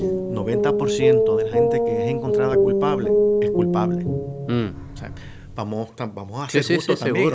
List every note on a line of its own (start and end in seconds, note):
0.00 0.51 F#3
0.51 0.99 G#3
0.99 1.50 A3
1.52 2.25 A#3
2.25 2.50 G#3
2.51 3.02 G3
3.03 3.53 G#3
3.53 4.04 F3
4.06 4.57 C#3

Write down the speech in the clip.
90% de la gente que es encontrada culpable es culpable. Mm. O sea, vamos, vamos a hacer justo también.